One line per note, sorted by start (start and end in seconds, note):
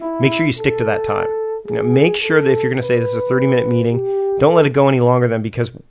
0.00 0.56 E4
0.56 1.65 A4
1.65 2.20 G#4
2.21 2.76 A4
2.79 3.90 B4
3.90 4.44 G4
4.44 4.71 A4